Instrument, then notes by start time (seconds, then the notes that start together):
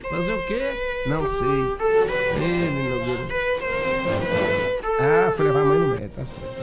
viola
0.03 C5
0.59 B4
1.19 G4
1.79 A4
2.08 B4
2.40 C5
3.30 B4
3.60 C5
4.21 B4
4.82 A4
5.37 G4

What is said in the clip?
Fazer o quê? Não sei. Eli Nogueira. Ah, foi levar a mãe no médico, tá certo.